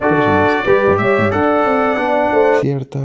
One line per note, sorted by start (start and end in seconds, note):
0.00 0.64 D4
0.00 0.66 F#4
0.00 0.64 A4
0.00 0.97 D5
0.64 1.31 G3
0.64 1.31 G4
0.64 0.97 B4
0.97 1.32 C#5
0.97 1.30 E5
1.31 1.64 D4
1.31 1.97 A4
1.31 2.31 D5
1.31 2.63 F#5
1.64 1.96 C4
1.96 2.29 B3
1.96 2.63 D4
2.32 2.63 A3
2.32 2.63 C5